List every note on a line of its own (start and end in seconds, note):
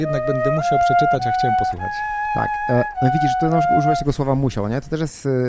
0.00 0.57 D#5
0.57 1.15 F5
1.16 1.74 F#5
1.78 2.93 G#5
2.93 3.48 F#5
3.48 4.06 F5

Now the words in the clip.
jednak będę musiał przeczytać, a chciałem posłuchać. Tak. No widzisz, to na przykład użyłeś tego słowa musiał, nie? To też jest